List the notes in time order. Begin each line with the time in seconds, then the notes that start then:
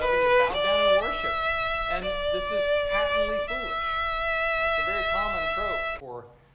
0.00 B4
0.54 D5
1.01 E5
2.02 D5
3.47 E5